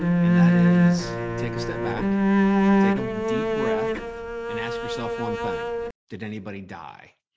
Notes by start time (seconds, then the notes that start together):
0.00 F3
0.98 A#2
1.99 G3
2.96 A3
3.97 A#3